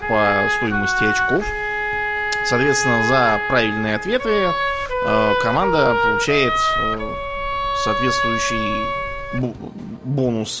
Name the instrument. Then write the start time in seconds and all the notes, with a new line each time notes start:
oboe
0.00 G#4
0.69 F#4
1.40 G#4
4.19 C#5
4.89 B4
5.60 A#4
6.27 D#5
6.98 C#5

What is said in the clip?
по стоимости очков. Соответственно, за правильные ответы э, команда получает соответствующий бонус